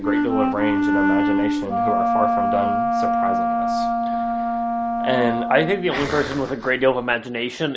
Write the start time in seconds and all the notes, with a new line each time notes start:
0.00 D4
0.26 C4
0.55 D4
1.66 A#3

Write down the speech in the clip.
great deal of range and imagination who are far from done surprising us. And I think the only person with a great deal of imagination